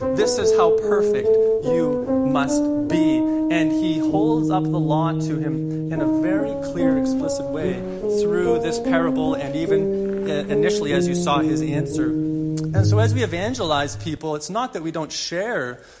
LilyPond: \new Staff \with { instrumentName = "tuba" } { \time 4/4 \tempo 4 = 146 c'8 b8 a4 gis4 a4 | b4 c'4 d'4 dis'4~ | dis'2 dis2~ | dis2~ dis8 dis'4 cis'8~ |
cis'8 c'4 cis'4 fis4 gis8~ | gis8 ais4 c'4 cis'4 g8~ | g4. gis4 f4 dis8~ | dis8 cis8 dis2 gis,4 | }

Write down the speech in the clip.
This is how perfect you must be. And he holds up the law to him in a very clear, explicit way through this parable and even uh, initially as you saw his answer. And so, as we evangelize people, it's not that we don't share